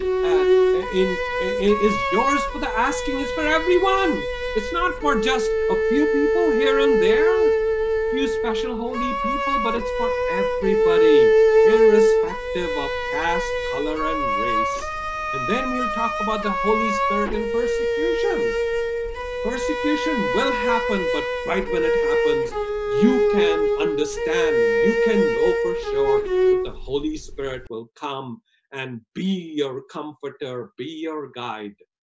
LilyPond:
\new Staff \with { instrumentName = "viola" } { \time 4/4 \tempo 4 = 72 fis'4 b'4 cis''4 b'4~ | b'2 a'2~ | a'2~ a'8. cis''4 b'16~ | b'8. a'2 b'4~ b'16~ |
b'8. cis''4 dis''2 cis''16~ | cis''8. ais'2~ ais'16 b'4~ | b'2 ais'4 gis'4~ | gis'4 ais'2 gis'8 fis'8 | }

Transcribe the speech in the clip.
Uh, in, in, is yours for the asking, is for everyone. It's not for just a few people here and there, few special holy people, but it's for everybody, irrespective of caste, color, and race. And then we'll talk about the Holy Spirit in persecution. Persecution will happen, but right when it happens, you can understand and you can know for sure that the Holy Spirit will come and be your comforter, be your guide.